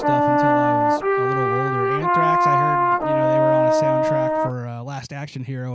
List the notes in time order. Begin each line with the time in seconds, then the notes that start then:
0.00 D4
1.00 G4
2.01 F4
3.00 D#4